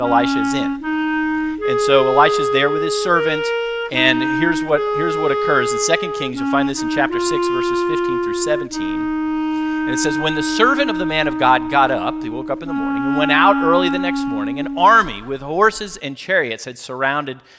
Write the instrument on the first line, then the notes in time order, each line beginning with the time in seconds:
clarinet
0.00 C#4
0.80 D#4
1.58 G#4
3.11 A#4
3.92 D#4
4.73 G#4
6.32 C#4
6.72 D#4
7.09 F4
8.69 D#4
12.63 C#4